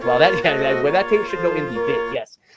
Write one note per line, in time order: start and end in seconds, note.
0.00 0.45 A#3
0.00 0.42 F4
0.00 0.46 A#4
0.00 0.43 C#5
0.42 0.85 A3
0.42 0.85 F#4
0.42 0.86 C5
0.42 0.87 D#5
0.85 1.28 A#3
0.85 2.16 F4
0.85 1.29 A#4
0.85 1.28 C#5
1.28 1.74 F3
1.28 1.72 A4
1.28 1.71 C5
1.72 2.16 A#3
1.72 2.15 A#4
1.72 2.16 C#5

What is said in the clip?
Well, that yeah, well, that tape should go in the bin, yes.